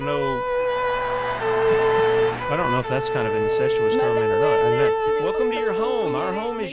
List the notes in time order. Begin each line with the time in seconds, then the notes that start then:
0.00 B4
1.39 A4
2.39 B4
2.83 A4